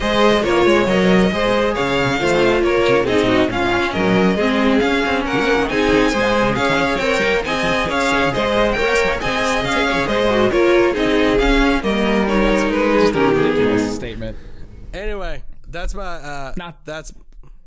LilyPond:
<<
  \new Staff \with { instrumentName = "violin" } { \time 4/4 \tempo 4 = 137 dis''4 cis''4 dis''2 | f''2 cis''4 dis''4 | f''4 dis''2 f''4 | fis''4 gis''2 f''4 |
g''4 gis''4 f''4 dis''4 | g''4 gis''4 f''4 dis''4 | cis''4 dis''4 f''4 dis''4 | cis''4 b'4 ais'8 gis'4. | }
  \new Staff \with { instrumentName = "violin" } { \time 4/4 c''4 cis''2 c''4 | cis''4 c''4 ais'4 gis'8 fis'8 | f'4 ais'4 gis'2 | ais'4 gis'4 c''4 cis''4~ |
cis''4 dis''4 cis''4 c''4 | cis''4 dis''4. cis''8 c''4 | ais'4 gis'2 ais'4~ | ais'4. gis'8 g'4 dis'4 | }
  \new Staff \with { instrumentName = "viola" } { \time 4/4 gis'4 f'4 ais'4 gis'4~ | gis'4 f'2 dis'4 | cis'2 c'4 cis'4~ | cis'4 dis'4 gis'2 |
ais'4 gis'2. | ais'4 gis'2~ gis'8 fis'8 | f'4 dis'4 cis'4 ais4 | dis'2 cis'8 b4. | }
  \new Staff \with { instrumentName = "cello" } { \time 4/4 gis4 ais8 gis8 fis4 gis4 | cis4 a4 ais4 c'4 | cis'4 fis4 gis4 cis'8 c'8 | ais4 c'4 gis4 cis'4 |
c'8 ais8 c'4 cis'4 gis4 | ais4 c'4 cis'4 gis4 | ais4 c'4 cis'4 g4~ | g4 gis4 dis4 gis,4 | }
>>